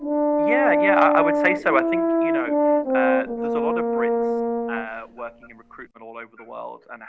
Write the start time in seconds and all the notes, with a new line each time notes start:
0.00 D4
1.64 E4
2.45 D4
2.84 C4
3.27 A#3